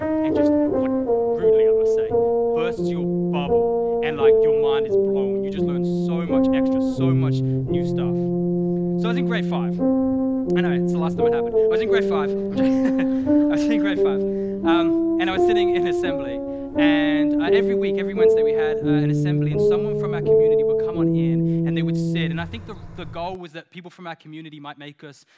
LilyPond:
\new Staff \with { instrumentName = "tuba" } { \time 4/4 \tempo 4 = 86 dis'8 d'8 c'8 ais8 a4 ais4 | f4 ais4 a4 g4 | f4 c'4 c4 f4~ | f2 c'4 f4 |
ais8 a8 g4 c'4 d'4 | g4 e'4 f'4 cis'4 | d'4 g4 a4 d4 | gis4 a4 e2 | }